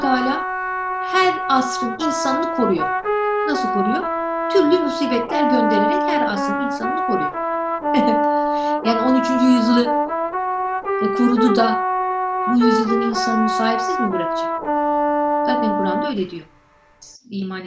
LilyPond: \new Staff \with { instrumentName = "trombone" } { \time 4/4 \tempo 4 = 119 fis'1 | e'4. fis'8 gis'4 fis'4 | e'2~ e'8 d'4.~ | d'8 cis'4 fis'4 e'4 d'8~ |
d'4. e'2 d'8 | e'8 fis'4 g'4 a'16 g'16 fis'4~ | fis'4 a'8 g'8 fis'2 | e'4 d'2. | }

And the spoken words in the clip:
Teala her asrın insanını koruyor. Nasıl koruyor? Türlü musibetler göndererek her asrın insanını koruyor. yani 13. yüzyılı e, korudu da bu yüzyılın insanını sahipsiz mi bırakacak? Zaten Kur'an'da öyle diyor. İman